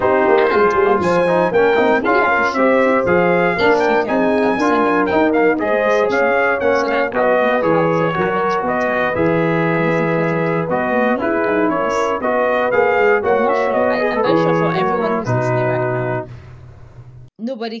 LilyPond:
<<
  \new Staff \with { instrumentName = "trumpet" } { \time 4/4 \tempo 4 = 118 c''2 gis''4 g''4 | f''4 e''4 f''4. g''8 | gis''2 g''8 f''8 dis''4 | f''4 fis''8 f''8 dis''4 cis''4~ |
cis''4 dis''4 e''2~ | e''4 dis''4 b'4 cis''4 | dis''4 f''4 fis''8 e''8 dis''4 | cis''2 b'2 | }
  \new Staff \with { instrumentName = "horn" } { \time 4/4 g'4 gis'4 c''4 ais'4 | gis'8 ais'8 c''2 ais'4 | gis'4 ais'2 c''4 | cis''2 b'2 |
ais'4 b'2.~ | b'2 gis'4 ais'4 | b'2 cis''4. b'8~ | b'4 ais'4 fis'2 | }
  \new Staff \with { instrumentName = "trombone" } { \time 4/4 dis'4 f'4. dis'8 cis'8 dis'8 | f'4 g'4 gis'4 d'4 | dis'4 f'4 dis'8 ais8 gis'4~ | gis'4 cis'4 fis'4 gis'4 |
fis'2 gis'2~ | gis'4 fis'4 e'2 | fis'4 gis'4 fis'4. gis'16 a'16 | gis'4 fis'8 e'8 dis'2 | }
  \new Staff \with { instrumentName = "tuba" } { \time 4/4 c'8 ais8 gis8 g8 f4 ais8 c'8 | cis'4 c'4 f4 ais4 | c'4 d'4 dis'4 gis4 | cis'4 ais4 b4 e4 |
fis4 b4 e2~ | e4 b4 e'8 dis'8 cis'4 | b4 ais8 gis8 ais4 b4 | e4 fis4 b,2 | }
>>